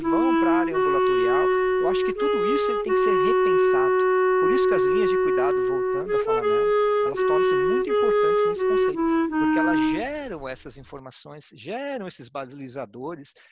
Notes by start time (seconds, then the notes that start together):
0.00 E4
0.70 F#4
2.14 G#4
2.85 F#4
6.05 G#4
6.24 A4
6.41 G#4
7.13 F#4
7.85 G#4
8.55 F#4
8.93 E4
9.28 D#4